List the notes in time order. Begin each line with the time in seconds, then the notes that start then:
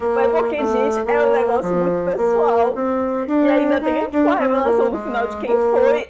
0.00 A#3
0.57 A3
1.05 A#3
1.62 F3
2.16 A#3
2.75 C4
3.27 D4
3.81 D#4
4.12 D4
4.37 C4
4.63 A#3
4.92 G#3
5.45 A#3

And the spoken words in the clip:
mas porque, gente, é um negócio muito pessoal. E ainda tem, tipo, a revelação do final de quem foi,